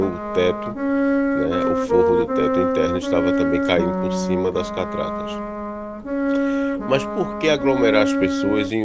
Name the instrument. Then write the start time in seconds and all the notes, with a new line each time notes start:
bassoon
0.00 G#3
0.74 C#4
1.49 C4
1.88 A#3
2.26 C4
3.00 C#4
3.76 F#3
4.54 G#3
6.03 C#4
6.78 G#3
7.54 C#4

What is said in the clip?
o teto, né, o forro do teto interno estava também caindo por cima das catracas. Mas por que aglomerar as pessoas em